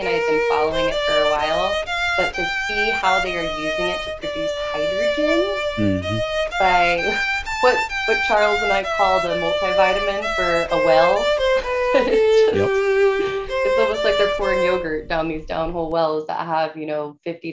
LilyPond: \new Staff \with { instrumentName = "violin" } { \time 4/4 \tempo 4 = 129 ais'4. c''8 d''4 dis''4 | f''4 g''4. f''8 dis''4~ | dis''4 d''2.~ | d''4 dis''4 f''4 g''4 |
a''4 g''4 f''4 e''4 | d''2 e''4 c''4 | d''8 c''8 b'4 a'4 g'4~ | g'4 c''4 d''4 c''4 | }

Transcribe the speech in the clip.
And I've been following it for a while. But to see how they are using it to produce hydrogen mm-hmm. by what what Charles and I called a multivitamin for a well, it's just yep. it's almost like they're pouring yogurt down these downhole wells that have you know 50